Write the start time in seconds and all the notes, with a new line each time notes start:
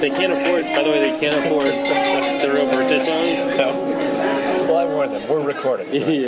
0.00 C#4
0.60 D#4
1.23 C#4
2.45 C4
3.07 C#4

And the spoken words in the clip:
they can't afford by the way they can't afford the real birthday song No. Well, I warned them. We're recording Yeah.